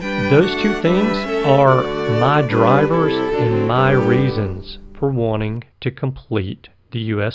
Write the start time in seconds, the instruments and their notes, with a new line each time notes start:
0.00 cello G3, viola D4, violin B4 G5
0.41 cello A3, violin F#4 F#5
0.83 cello G3, violin B4 E5
1.21 cello A3, viola C#4, violin A4
1.65 cello D3, viola A3, violin F#4 D5
2.47 cello G3, viola G3, violin D4 B4
2.89 cello C3, violin E4 A4
3.31 cello D3, viola F#3, violin D4
3.50 violin C4
3.72 cello G2, viola D3, violin B3 G4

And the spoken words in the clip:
Those two things are my drivers and my reasons for wanting to complete the U.S.